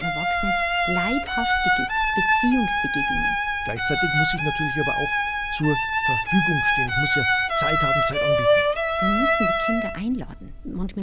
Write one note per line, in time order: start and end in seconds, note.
0.00 1.25 F5
1.26 1.88 F#5
1.88 2.51 A5
2.51 3.76 G#5
3.76 4.38 F#5
4.38 5.62 G#5
5.62 6.25 A5
6.25 6.88 G#5
6.88 7.49 F#5
7.49 8.12 E5
8.12 8.75 D5
8.75 10.00 E5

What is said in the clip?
Erwachsenen leibhaftige Beziehungsbegegnungen. Gleichzeitig muss ich natürlich aber auch zur Verfügung stehen. Ich muss ja Zeit haben, Zeit anbieten. Wir müssen die Kinder einladen. Manchmal